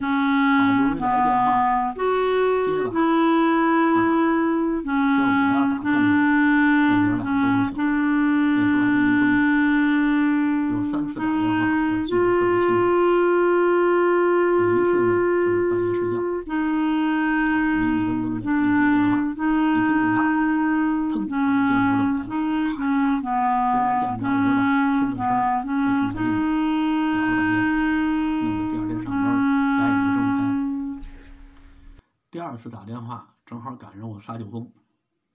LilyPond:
\new Staff \with { instrumentName = "clarinet" } { \time 4/4 \tempo 4 = 62 cis'4 b4 fis'4 e'4~ | e'4 cis'4 d'4. cis'8 | d'2.~ d'8 dis'8~ | dis'8 f'2.~ f'8~ |
f'4 dis'2 d'4 | dis'2 cis'4 dis'8 cis'8 | b4 cis'4 b8 cis'8 dis'4~ | dis'2 cis'2 | }